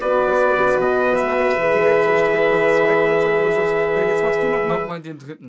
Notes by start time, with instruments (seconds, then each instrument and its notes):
0.00 bassoon B3, horn F#4, violin B4, trumpet D5
0.78 bassoon B2, trumpet D#5
1.15 trumpet E5
1.57 bassoon E3, horn G#4